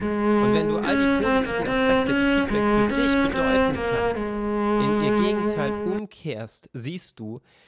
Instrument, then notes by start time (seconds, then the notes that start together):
cello
0.00 G#3
0.85 C#4
1.23 C4
1.45 A#3
1.66 C4
2.06 C#4
2.49 G#3
2.90 C#4
3.32 C4
3.74 A#3
4.15 G#3